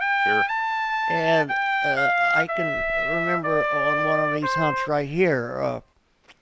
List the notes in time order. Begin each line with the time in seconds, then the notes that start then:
0.00 G5
0.48 A5
1.48 G5
1.96 F5
2.47 E5
3.42 D5
4.42 C5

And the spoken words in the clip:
Sure. And uh, I can remember on one of these hunts right here, uh,